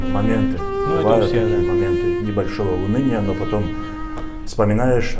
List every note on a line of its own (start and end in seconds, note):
0.00 0.55 C4
0.57 1.11 G4
1.11 2.24 F4
2.24 4.48 D#4